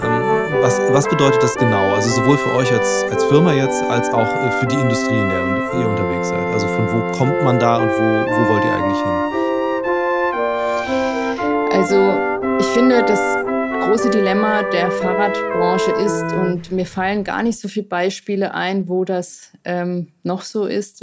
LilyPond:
<<
  \new Staff \with { instrumentName = "trumpet" } { \time 4/4 \tempo 4 = 116 d''2 c''4 d''4 | e''4 d''4 g''2 | f''4 e''2 f''4~ | f''2. g''4 |
a''4 ais''2 a''4 | g''2 f''2 | e''4 f''4 e''4 d''4~ | d''4 e''4 c''4 b'4 | }
  \new Staff \with { instrumentName = "horn" } { \time 4/4 a'4 g'4 a'4 g'4~ | g'1~ | g'2. a'4~ | a'2 c''2~ |
c''4 d''4 c''2 | d''4 c''8 ais'8 a'4 g'4~ | g'2~ g'8 a'8 b'4~ | b'2~ b'8 a'4 gis'8 | }
  \new Staff \with { instrumentName = "trombone" } { \time 4/4 d'8 a8 b4 e'4 d'4 | c'4 b4 c'4 d'4~ | d'4 c'2.~ | c'2 a'4 g'4 |
f'2 g'4 f'4~ | f'4 e'4 f'4 d'4 | c'4 d'4 e'8 fis'8 g'4~ | g'4 e'2. | }
  \new Staff \with { instrumentName = "tuba" } { \time 4/4 fis4 g4 a4 b4 | c'4 g4 a4 b4~ | b4 c'2 f4~ | f2 f'4 e'4 |
dis'4 d'4 e'4 f'4 | ais4 c'4 d'4 b4 | c'4 b4 c'4 g4~ | g4 gis4 a4 e4 | }
>>